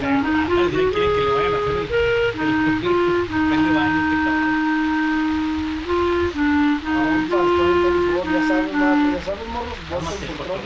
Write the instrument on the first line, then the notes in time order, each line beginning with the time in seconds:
clarinet
0.00 C#4
0.22 D#4
0.46 F4
0.71 F#4
0.91 G#4
1.89 A#4
2.34 D#4
2.81 F4
3.27 D#4
5.85 F4
6.33 D4
6.81 D#4
7.27 F4
8.21 D#4
8.70 D4